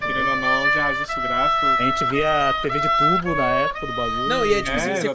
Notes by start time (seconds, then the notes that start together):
0.00 D5
1.08 E5
2.13 D#5
2.68 E5
3.24 C#5
3.74 D#5